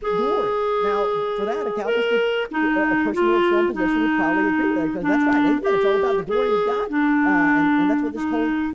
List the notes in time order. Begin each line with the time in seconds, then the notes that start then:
0.01 G#4
1.84 A#4
2.51 D#4
3.13 F4
3.72 D#4
5.01 D4
5.61 G4
6.28 G#4
6.88 D4
8.12 D#4